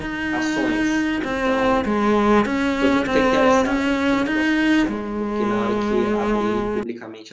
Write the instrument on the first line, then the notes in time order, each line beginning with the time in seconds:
cello
0.00 D#4
1.24 C4
1.84 G#3
2.45 C#4
3.06 C4
3.65 C#4
4.26 D#4
4.87 G#3